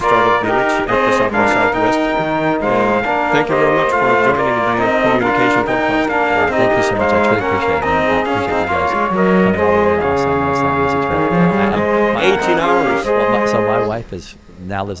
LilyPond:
<<
  \new Staff \with { instrumentName = "trumpet" } { \time 4/4 \tempo 4 = 138 d''4 ais'4 dis''4 f''4 | g''2 f''2 | dis''4 f''4 d''4 dis''4 | f''4 g''4 f''4 dis''4 |
f''4 fis''8 f''8 dis''4 f''4~ | f''4 dis''2 f''4~ | f''2. dis''4 | fis''4 f''4 dis''2 | }
  \new Staff \with { instrumentName = "saxophone" } { \time 4/4 ais'4 g'4 c''4 ais'4~ | ais'2 c''4 ais'4 | c''2 ais'4. a'8 | ais'2~ ais'8 gis'8 g'4 |
c''4 ais'4. gis'4. | cis''2 c''4 cis''4~ | cis''2. c''4 | ais'4 gis'8 ais'8 c''2 | }
  \new Staff \with { instrumentName = "trombone" } { \time 4/4 f'4 dis'4 gis'4 d'4 | dis'2. d'4 | g'4 f'2 dis'4 | f'4 dis'4 d'4 dis'4~ |
dis'4 cis'4 dis'4 cis'8 dis'8 | f'4 ais'4 gis'2~ | gis'1 | cis'8 dis'8 f'8 g'8 gis'2 | }
  \new Staff \with { instrumentName = "cello" } { \time 4/4 ais4 dis'4 c'4 gis8 ais8 | dis'4 dis4 gis4 ais4~ | ais4 a4 ais4 c'4 | d'4 dis'4 ais4 c'8 ais8 |
gis4 ais4 c'4 cis'8 c'8 | ais8 gis8 fis4 gis4 cis4~ | cis4. dis8 f8 g8 gis4 | ais8 c'8 cis'4 gis2 | }
>>